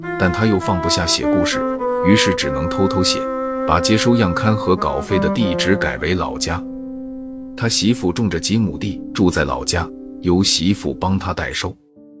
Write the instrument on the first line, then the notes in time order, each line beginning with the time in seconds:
bassoon
0.02 F4
0.59 E4
1.21 D4
1.50 C4
1.78 B3
2.40 C4
4.75 G#3
5.08 G3
5.37 F3
5.94 C4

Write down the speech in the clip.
但他又放不下写故事，于是只能偷偷写。把接收样刊和稿费的地址改为老家。他媳妇种着几亩地，住在老家，由媳妇帮他代收。